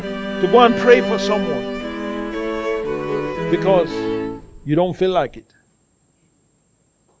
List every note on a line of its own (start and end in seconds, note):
0.00 1.79 G3
0.00 2.31 B3
0.00 1.80 G4
0.00 2.31 D5
1.81 2.33 G#3
1.81 2.84 E4
2.31 3.07 A3
2.31 2.83 A3
2.31 2.82 C#5
2.83 3.35 D3
2.83 3.34 F#4
2.83 3.87 B4
3.07 3.20 G#3
3.23 3.34 F#3
3.34 3.85 E3
3.34 3.85 G#3
3.34 4.37 E4
3.85 4.37 A2
3.85 4.38 C#4
3.85 4.39 A4